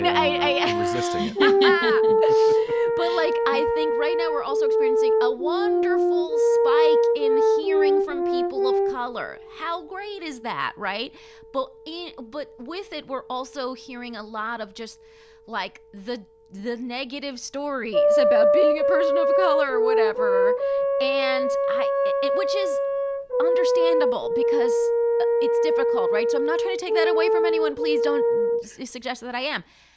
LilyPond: \new Staff \with { instrumentName = "horn" } { \time 4/4 \tempo 4 = 67 f'4. g'8 a'4 ais'4~ | ais'4 a'4 f'4 ais'4 | a'8 g'8 f'8 g'8 a'2~ | a'1~ |
a'1 | d''4 cis''4 a'8 b'8 cis''4~ | cis''2 b'4 ais'4~ | ais'2 a'4 ais'4 | }